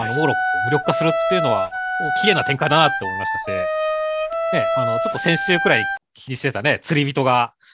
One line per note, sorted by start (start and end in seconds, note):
0.00 0.83 F#5
0.83 1.69 E5
1.69 2.55 F#5
2.58 3.01 G5
3.02 3.44 A5
3.44 4.29 D#5
4.29 5.14 E5
5.14 5.97 G5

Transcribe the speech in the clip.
あの、ウォーロックを無力化するっていうのは、お綺麗な展開だなって思いましたし、ね、あの、ちょっと先週くらい気にしてたね、釣り人が、